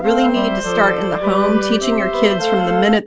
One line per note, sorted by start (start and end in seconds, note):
0.00 0.33 A3
0.00 0.60 C4
0.00 1.21 C5
0.00 0.30 F5
0.32 0.63 G3
0.32 0.61 E5
0.62 1.21 F3
0.62 1.20 A4
0.62 1.80 D5
1.20 1.79 G3
1.20 2.39 G4
1.20 1.81 B4
1.79 2.09 C4
1.79 2.98 C5
1.79 2.39 E5
2.11 2.37 B3
2.37 2.96 A3
2.37 2.98 A4
2.37 2.98 F5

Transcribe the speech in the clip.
really need to start in the home, teaching your kids from the minute